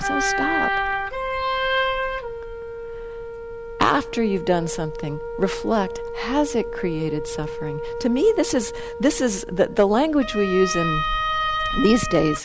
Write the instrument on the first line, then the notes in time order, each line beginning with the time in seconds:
oboe
0.00 G4
1.11 C5
2.22 A#4
10.20 D#5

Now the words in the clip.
so, stop. After you've done something, reflect has it created suffering? To me, this is, this is the, the language we use in these days